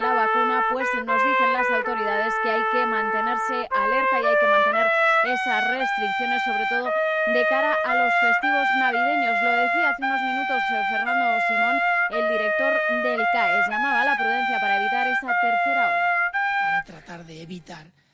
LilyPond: \new Staff \with { instrumentName = "trumpet" } { \time 4/4 \tempo 4 = 114 a'4. b'8 c''4 b'8 a'8~ | a'2. c''4 | d''4 e''4 fis''4 g''4~ | g''4 dis''2 f''4 |
g''4 f''2 g''4~ | g''4 f''2 dis''4~ | dis''4 f''4 gis''4 g''4~ | g''4 f''2 g''4 | }